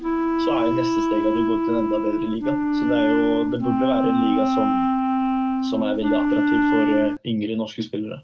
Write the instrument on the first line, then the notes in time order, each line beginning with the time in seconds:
clarinet
0.00 E4
2.38 D4
3.57 C4
5.99 D4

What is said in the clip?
så er jo neste steg at du går til en enda bedre liga. Så det, jo, det burde være en liga som, som, er veldig attraktiv for eh, yngre norske spillere.